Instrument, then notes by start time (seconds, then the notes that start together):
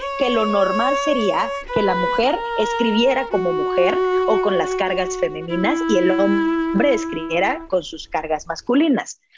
violin
0.00 C#5
1.68 B4
2.24 A#4
3.30 F#4
5.48 E4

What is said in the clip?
que lo normal sería que la mujer escribiera como mujer o con las cargas femeninas y el hombre escribiera con sus cargas masculinas.